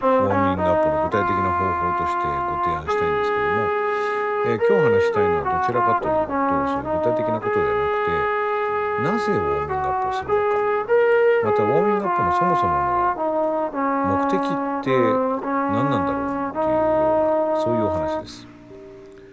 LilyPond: \new Staff \with { instrumentName = "trombone" } { \time 4/4 \tempo 4 = 105 c'8 cis'8 dis'4 f'2~ | f'4 gis'2. | ais'4 gis'8 fis'8 f'8 dis'8 cis'4 | dis'4 gis'2.~ |
gis'4 fis'4 gis'4 ais'4 | gis'4 f'2 dis'4 | cis'2 c'4 cis'4~ | cis'4 dis'2. | }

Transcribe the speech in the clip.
ウォーミングアップの具体的な方法としてご提案したいんですけども、えー、今日話したいのはどちらかというとそういう具体的なことではなくてなぜウォーミングアップをするのかまたウォーミングアップのそもそもの目的って何なんだろうっていうようなそういうお話です。